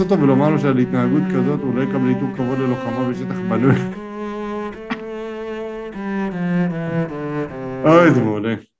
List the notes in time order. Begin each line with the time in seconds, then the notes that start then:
0.00 G3
0.81 F#3
1.57 G3
2.38 C4
3.13 F#3
3.93 G#3
4.74 A3
5.94 G3
6.32 F3
6.71 E3
7.09 D3
7.49 C3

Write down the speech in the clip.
אותו ולומר לו שעל התנהגות כזאת הוא לא יקבל איתור כבוד ללוחמה בשטח בנוי. אוי, זה מעולה.